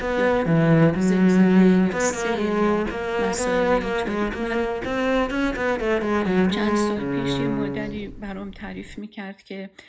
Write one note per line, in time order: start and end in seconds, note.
0.00 0.45 B3
0.45 0.93 E3
0.94 1.91 F#3
1.92 2.13 B3
2.13 2.37 A#3
2.37 2.85 G#3
2.90 3.37 A#3
3.37 3.81 B3
3.81 4.06 A#3
4.08 4.32 G#3
4.33 4.82 A#3
4.85 5.30 C4
5.30 5.54 C#4
5.56 5.80 B3
5.80 6.01 A3
6.01 6.25 G#3
6.25 6.49 F#3
6.50 6.97 G#3
6.97 7.94 C#3